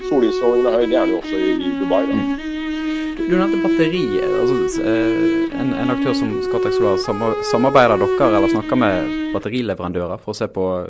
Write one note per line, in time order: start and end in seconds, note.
0.00 0.78 F#4
0.81 1.20 E4
1.23 1.59 D#4
1.59 2.37 C#4
2.37 3.15 D#4
3.18 3.93 E4
3.93 4.71 F#4
4.72 5.50 E4
5.50 6.28 C#4
6.29 7.03 F#4
7.03 7.81 G#4
7.85 8.21 F#4
8.21 8.60 E4
8.60 9.38 D#4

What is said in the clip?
Solinnstrålingen er høy, det er den jo også i, Dubai. da. Mm. Du, du, nevnte batteri. altså eh, en, en aktør som Scatec Solar, samarbeider dere eller snakker med batterileverandører for å se på